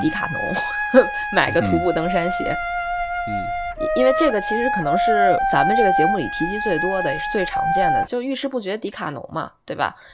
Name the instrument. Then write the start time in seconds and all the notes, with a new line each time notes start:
flute
0.00 G#5
1.60 F5
3.76 D#5
4.28 G#5
4.83 F5
5.37 G5
6.16 G#5
7.51 G5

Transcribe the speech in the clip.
迪卡侬、买个徒步登山鞋，嗯。因因为这个其实可能是咱们这个节目里提及最多的，也是最常见的，就遇事不决迪卡侬嘛，对吧？